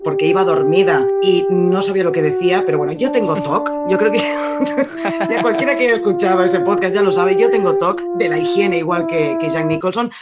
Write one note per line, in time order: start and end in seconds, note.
0.00 1.95 G4
1.95 2.93 F#4
2.93 4.89 D4
4.89 5.87 E4
5.91 6.86 F4
6.86 7.85 G4
7.88 8.84 F4
8.84 9.80 E4